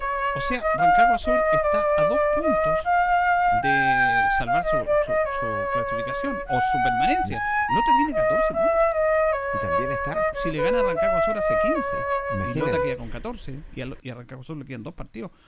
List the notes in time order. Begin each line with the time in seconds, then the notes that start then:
0.00 C#5
0.60 D#5
0.77 F5
1.24 D#5
1.63 D5
2.41 D#5
2.84 F5
3.62 G5
4.46 F5
4.63 D#5
4.85 D5
5.06 D#5
5.25 C#5
6.46 F#5
7.32 G#5
7.68 A#5
8.12 D#5
8.53 E5
8.93 D#5
9.32 C#5
10.12 D#5
10.33 C#5
10.57 B4
10.95 E5
11.34 D#5
11.74 C#5
12.58 B4